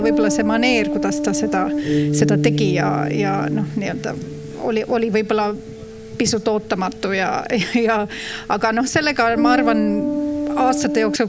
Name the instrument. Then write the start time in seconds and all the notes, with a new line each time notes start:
tuba
0.00 D4
1.84 D3
3.64 A3
9.34 D4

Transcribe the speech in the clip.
võib-olla see maneer, kuidas ta seda, seda tegi ja, ja noh, nii-öelda oli, oli võib-olla pisut ootamatu ja, ja aga noh, sellega ma arvan aastate jooksul